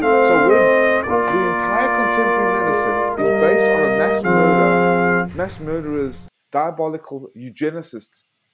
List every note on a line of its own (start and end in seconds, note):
0.00 1.05 A3
0.00 1.06 C4
0.00 1.04 C5
0.00 0.49 F5
0.49 1.02 D#5
1.02 2.65 A#3
1.02 4.20 A#4
1.02 3.13 D5
1.09 3.19 F4
2.65 3.18 G#3
3.17 4.23 G3
3.17 4.22 A#3
3.17 4.22 D#5
4.20 5.28 F3
4.20 5.28 C4
4.20 5.25 G#4
4.20 5.28 F5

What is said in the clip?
So we're the entire contemporary medicine is based on a mass murder, mass murderers, diabolical eugenicists